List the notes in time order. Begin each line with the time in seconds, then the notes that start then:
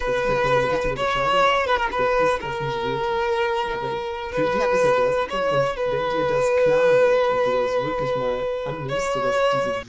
0.00 B4
0.96 C#5
1.66 B4
1.77 A#4
1.91 B4
2.40 A#4
4.32 B4
5.29 C#5
5.76 B4
8.88 C#5